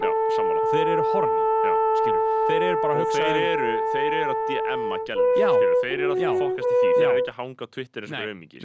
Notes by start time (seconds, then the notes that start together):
0.00 A4
5.14 B4
5.89 F#4
6.60 B4